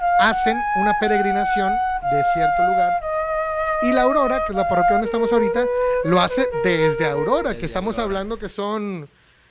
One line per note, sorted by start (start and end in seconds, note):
0.00 0.25 F5
0.28 0.51 F#5
0.51 1.00 G#5
1.00 2.00 F#5
2.01 3.00 F5
3.00 4.50 D#5
4.53 5.03 F5
5.03 5.53 A#4
5.53 6.02 B4
6.02 6.27 C#5
6.28 6.51 B4
6.51 7.51 A#4